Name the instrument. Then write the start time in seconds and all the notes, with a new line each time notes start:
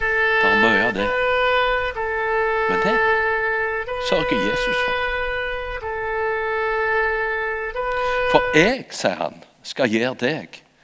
oboe
0.00 A4
0.97 B4
1.95 A4
3.86 B4
5.81 A4
7.74 B4